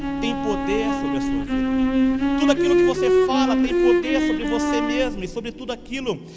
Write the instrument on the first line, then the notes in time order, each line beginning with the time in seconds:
viola
0.00 C#4
1.47 C4
2.19 C#4
2.57 F4
2.95 F#4
3.30 C4
3.70 F4
4.03 D#4
4.41 D4